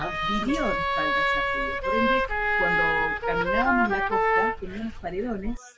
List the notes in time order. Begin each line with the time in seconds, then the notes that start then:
0.00 D#5
0.48 C#5
1.82 C5
2.29 G#4
3.22 A#4
3.45 C5
3.64 F4
3.90 G4
4.10 A4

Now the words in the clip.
vivió de espaldas al río. Por ende, cuando caminábamos la costa, teníamos paredones